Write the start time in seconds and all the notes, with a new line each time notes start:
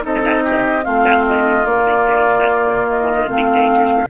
0.00 C4 D#4 A4 D#5
0.43 G4
0.83 A3 C4 F4 F5
1.27 D#5
1.65 A#3 D5
2.88 D#5
3.27 A3 C4 F5